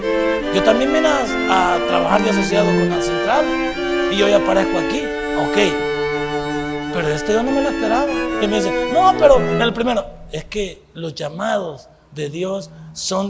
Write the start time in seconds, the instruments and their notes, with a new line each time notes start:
0.00 cello A3, viola E4, violin A4 C5
0.39 cello B3, viola D4, violin G4 D5
0.83 viola C4, cello C4, violin E5
1.26 cello A3, violin F4 F5
1.66 cello A#3, viola A#3, violin D5
1.86 viola C4
2.05 cello G3, viola D4, violin A#4
2.13 violin G5
2.31 viola E4
2.48 cello F3, viola F4, violin A4 A5
2.89 cello A#3, violin D5 G5
3.30 cello C4, viola E4, violin C5
3.74 cello C#4, viola F4, violin D5
4.15 cello C4, viola E4, violin C5
4.38 violin A#4
4.55 cello C#4, violin A4 A5
4.98 viola D4, cello D4, violin F#5
5.79 cello D3
7.04 cello D4
7.46 cello C#4, viola E4, violin A5
8.06 cello B3, violin C#5 G#5
8.28 cello A3, violin F#5
8.48 cello B3, violin B4
8.89 cello B2, viola D#4
9.13 violin A4
9.31 cello E3, viola B3, violin G#4 E5